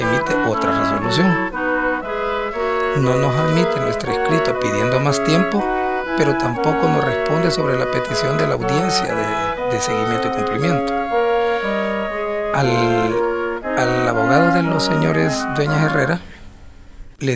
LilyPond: <<
  \new Staff \with { instrumentName = "flute" } { \time 4/4 \tempo 4 = 119 b'4 cis''2 b'4 | e''2 dis''4 e''4 | fis''8 e''8 dis''4 e''4 fis''4 | gis''4 fis''4 e''4 dis''4 |
e''4 fis''4 gis''4 fis''4~ | fis''4 f''2 dis''4~ | dis''4 f''4 cis''4 dis''4 | f''4 dis''2 cis''4 | }
  \new Staff \with { instrumentName = "oboe" } { \time 4/4 g'8 fis'8 e'4 a'4 fis'4 | b'4 cis''4 b'2 | cis''4 b'4 cis''4 b'4~ | b'4 cis''2 b'4~ |
b'4 cis''8 dis''8 e''4 dis''4~ | dis''4 cis''2.~ | cis''4 c''4 ais'4 gis'8 fis'8 | f'4 ais'4 gis'8 fis'8 f'4 | }
  \new Staff \with { instrumentName = "clarinet" } { \time 4/4 e'8 d'8 cis'4 fis'8 e'8 dis'4 | gis'4 fis'2 gis'4 | fis'2 gis'4 fis'4 | e'4 cis'4 fis'2 |
gis'4 a'4 b'4. a'8~ | a'8 gis'4. ais'2 | gis'4 f'2 dis'4 | cis'2 c'4 gis4 | }
  \new Staff \with { instrumentName = "bassoon" } { \time 4/4 e4 a8 gis8 fis4 b4 | gis4 ais4 b4 ais8 gis8 | ais4 b4 cis'4 dis'4 | e'4 ais2 b4 |
gis4 fis4 e4 b4 | c'4 cis'4 ais4 g4 | gis4 a4 ais4 c'4 | cis'4 fis4 gis4 cis4 | }
>>